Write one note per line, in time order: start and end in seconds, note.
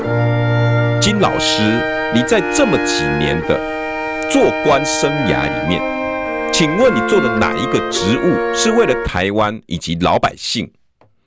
0.00 1.17 A#2
0.00 1.13 D4
0.00 5.67 A#4
0.00 1.15 F5
1.17 2.30 D#4
1.17 2.27 D#4
1.17 2.31 G5
2.27 3.40 D4
2.27 3.41 F4
2.27 3.42 G#5
3.41 6.80 D#4
3.41 5.13 D#4
3.41 6.82 G5
5.13 5.69 D4
5.67 6.24 C4
5.67 7.93 C5
6.24 6.80 A#3
6.82 7.95 A3
6.82 9.07 F4
6.82 7.40 F5
7.40 7.94 D#5
7.94 9.07 A#3
7.94 9.07 A#4
7.94 9.07 C#5